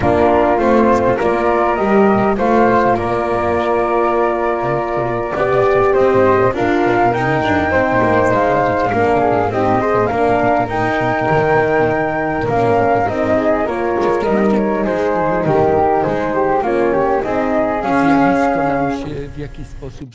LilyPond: <<
  \new Staff \with { instrumentName = "flute" } { \time 4/4 \tempo 4 = 101 ais'4 c''4 d''4 dis''4 | f''4 d''2.~ | d''2 dis''4 f''4 | g''2 f''2 |
dis''4 f''4 g''2~ | g''4 f''4 dis''4 cis''4 | dis''8 cis''8 c''4 ais'4 c''4 | cis''4 dis''4 f''2 | }
  \new Staff \with { instrumentName = "flute" } { \time 4/4 f'2 ais'2 | c''4 ais'2.~ | ais'4 d''4 c''4 ais'4~ | ais'4 c''2 ais'8 gis'8 |
g'8 c''8 ais'2.~ | ais'2~ ais'8 gis'8 ais'4~ | ais'4 gis'4 g'4 gis'8 g'8 | f'8 g'8 gis'2. | }
  \new Staff \with { instrumentName = "horn" } { \time 4/4 d'4 c'4 f'4 g'4 | f'1~ | f'4 g'2 f'4 | dis'2. d'4 |
dis'8 gis'8 d'4 dis'2~ | dis'4 cis'4 dis'4 f'4 | dis'1 | cis'4 dis'4 cis'2 | }
  \new Staff \with { instrumentName = "double bass" } { \time 4/4 ais4 a4 ais4 g4 | a4 ais2.~ | ais4 b4 c'4 d'4 | dis'8 d'8 c'8 ais8 gis4 ais4 |
c'4 ais4 dis'4 dis4~ | dis4 ais4 c'4 ais8 gis8 | g4 gis4 dis4 gis4 | ais4 c'4 cis'2 | }
>>